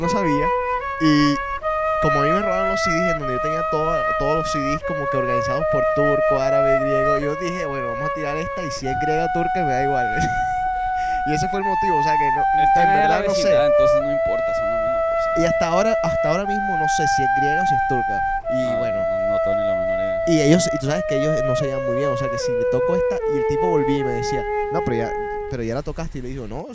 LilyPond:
\new Staff \with { instrumentName = "flute" } { \time 4/4 \tempo 4 = 75 b'4 cis''4 dis''4 e''4 | dis''2 cis''4 dis''4 | e''8 dis''8 cis''2 fis''4~ | fis''2~ fis''8 a''4 g''8~ |
g''8 d''4 e''2~ e''8~ | e''8 g''2~ g''8 e''4~ | e''2 dis''4 cis''4 | b'4 a'4 gis'2 | }